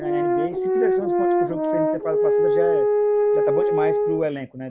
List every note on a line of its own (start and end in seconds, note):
0.00 0.50 F4
0.52 1.01 F#4
1.01 1.48 F4
1.48 1.98 D#4
2.00 4.25 G#4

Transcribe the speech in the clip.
Na NBA. Se fizer 11 pontos por jogo que fez na temporada passada, já, é, já tá bom demais para o elenco, né?